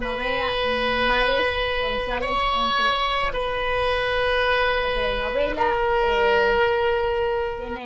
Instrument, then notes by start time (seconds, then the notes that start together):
oboe
0.01 B4
2.21 C#5
3.33 B4
5.57 A#4